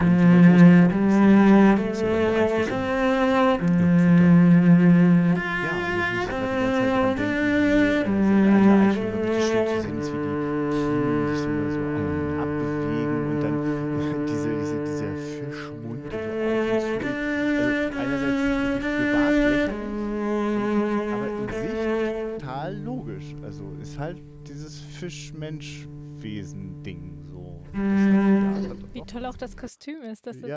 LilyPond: \new Staff \with { instrumentName = "cello" } { \time 4/4 \tempo 4 = 67 f4 g4 a4 c'4 | f2 f'4 c'4 | d'4 g4 a4 d4~ | d1~ |
d2 a4 d'4 | cis'4 d'4 gis2 | a4 d2.~ | d2. g4 | }